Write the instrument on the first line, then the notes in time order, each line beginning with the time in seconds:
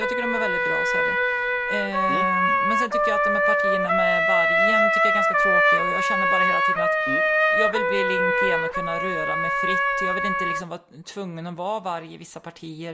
trumpet
0.00 B4
1.92 C#5
2.91 D5
3.88 E5
5.33 D5
5.78 C#5
6.75 D#5
7.73 B4
8.73 C#5